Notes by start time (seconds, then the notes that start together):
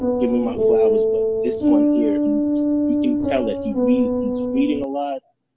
0.00 B3
0.56 A3
1.60 D4
3.22 C#4
3.74 B3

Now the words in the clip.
"Give Me My Flowers." But this one here, he's, you can tell that he read he's reading a lot,